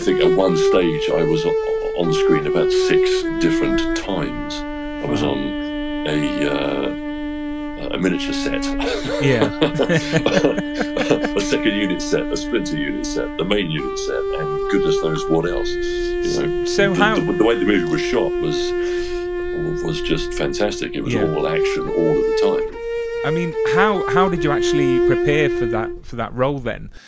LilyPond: \new Staff \with { instrumentName = "viola" } { \time 4/4 \tempo 4 = 74 fis'8 g'8 a'4. g'8 fis'4 | e'4 d'2.~ | d'2 cis'4 d'4~ | d'1~ |
d'4 g'2 f'4~ | f'1~ | f'2 g'4 a'4 | ais'4 a'8 g'8 f'2 | }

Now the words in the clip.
think at one stage I was o- on screen about six different times. I was Wow. on a uh, a miniature set, Yeah. a second unit set, a splinter unit set, the main unit set, and goodness knows what else. You know, So the, how- the, the way the movie was shot was was just fantastic. It was Yeah. all action all of the time. I mean, how how did you actually prepare for that for that role then?